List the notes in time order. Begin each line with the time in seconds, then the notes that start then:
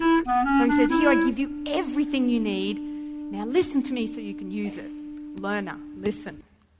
0.00 E4
0.25 B3
0.44 C#4
0.66 D4
0.88 E4
1.30 D4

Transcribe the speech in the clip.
So he says, Here I give you everything you need. Now listen to me so you can use it. Learner, listen.